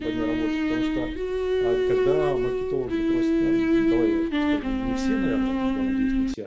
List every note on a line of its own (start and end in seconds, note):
0.00 1.15 D#4
1.15 2.88 F#4
2.88 4.31 E4
4.31 4.60 D4
4.62 6.34 C4